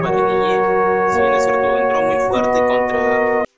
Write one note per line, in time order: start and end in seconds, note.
0.00 1.12 F#3
0.00 3.45 F#4
0.00 1.15 A#4
0.00 2.31 C#5
1.12 2.27 A#3
1.12 2.30 C#5
2.30 3.45 B3
2.30 2.87 B4
2.30 3.45 D#5
2.90 3.45 A#4